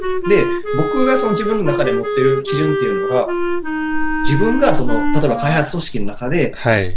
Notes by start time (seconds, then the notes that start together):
0.00 F#4
0.21 F4
0.63 G#4
1.63 F4
1.82 G4
2.02 G#4
2.45 G4
3.25 F4
3.61 D#4
4.83 D4
5.25 A#3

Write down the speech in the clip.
で、僕がその自分の中で持ってる基準っていうのが、自分がその例えば開発組織の中ではい。